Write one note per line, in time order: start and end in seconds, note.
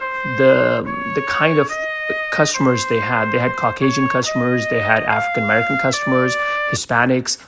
0.00 0.84 C5
0.85 1.68 C#5
1.68 2.52 D#5
2.53 3.80 C5
3.80 4.22 C#5
4.25 5.09 D#5
5.09 5.92 F5
5.92 6.76 D5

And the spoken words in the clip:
the the kind of customers they had. They had Caucasian customers, they had African American customers, Hispanics